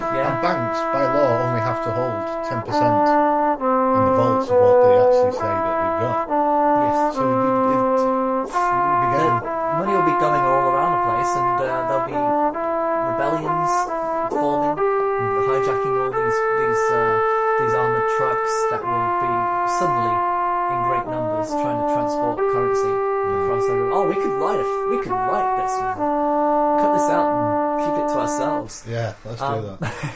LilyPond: \new Staff \with { instrumentName = "trombone" } { \time 4/4 \tempo 4 = 67 e'2. d'4 | c'4 b4 e'4 d'4 | c'4. f'4 e'8 f'4~ | f'4 e'8 d'8 e'4 f'8 e'8 |
d'8 g'4. a'2~ | a'4 f'2~ f'8 dis'8 | d'4 g'2. | fis'4 d'2. | }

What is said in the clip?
Yeah. And banks, by law, only have to hold 10% in the vaults of what they actually say that they've got. Yes. So you, it, you wouldn't be The getting. money will be going all around the place, and uh, there'll be rebellions forming, hijacking all these these uh, these armored trucks that will be suddenly in great numbers trying to transport currency Yeah. across everywhere. Oh, we could write a, we could write this, man. Cut this out and keep it to ourselves. Yeah, let's do that.